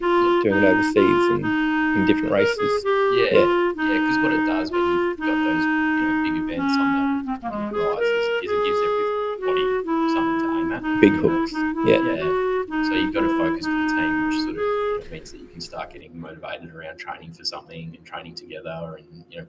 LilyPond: \new Staff \with { instrumentName = "clarinet" } { \time 4/4 \tempo 4 = 128 f'4 dis'4 f'4 dis'4~ | dis'4 ais'8 gis'8 g'4 f'4 | dis'2 f'4 dis'4~ | dis'2 cis'4. c'16 ais16 |
gis8 gis'8 ais'4 gis'2 | fis'4 e'2 dis'4 | e'8 dis'8 e'4 fis'4 dis'4 | e'4 dis'2 gis'4 | }